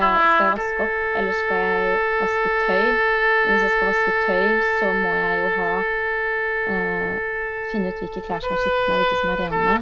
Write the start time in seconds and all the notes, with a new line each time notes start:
0.00 E4
0.56 A4
8.42 B4
9.50 A4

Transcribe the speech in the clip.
jeg, skal jeg vaske opp, eller skal jeg vaske tøy? Men hvis jeg skal vaske tøy, så må jeg jo ha eh, Finne ut hvilke klær som er skitne og hvilke som er rene.